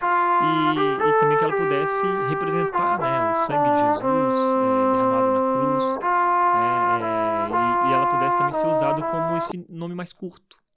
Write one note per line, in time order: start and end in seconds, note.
0.01 0.75 F4
0.75 0.99 G4
0.99 1.49 A4
1.49 2.73 G4
2.73 2.98 F4
3.00 3.50 E4
3.50 4.00 D4
4.00 6.00 C4
6.01 7.00 F4
7.00 7.50 E4
7.52 8.51 F4
8.51 9.00 D#4
9.00 9.50 E4